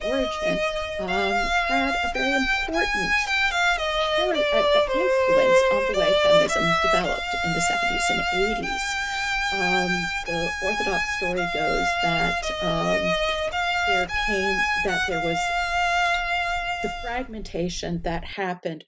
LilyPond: \new Staff \with { instrumentName = "violin" } { \time 4/4 \tempo 4 = 111 dis''2 f''2 | g''4 gis''4 g''8 f''8 dis''4 | d''4 c''2 d''4 | e''4 f''2. |
g''2. gis''4~ | gis''4 f''2 dis''4~ | dis''4 f''4 gis''4. fis''8 | f''1 | }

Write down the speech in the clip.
origin, um, had a very important her- uh, uh, influence on the way feminism developed in the 70s and 80s. Um, the Orthodox story goes that um, there came that there was the fragmentation that happened